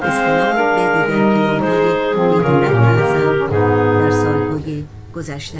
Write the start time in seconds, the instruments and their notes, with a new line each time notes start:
0.00 double bass G#3, saxophone C4, clarinet C5 F5
0.54 saxophone D4, clarinet A#4
1.07 double bass G3, saxophone D#4, clarinet D#5
1.60 double bass G#3, clarinet G#4 C5
2.14 double bass F3, saxophone C4, clarinet G#4
2.41 double bass C#3, saxophone F4, clarinet A#4
2.67 double bass A#2, saxophone C#4, clarinet G4
2.83 clarinet F4
2.96 double bass D#3, saxophone A#3, clarinet G4
3.21 saxophone D#4
3.35 saxophone C#4
3.49 double bass G#2, saxophone B3, clarinet D#4 G#4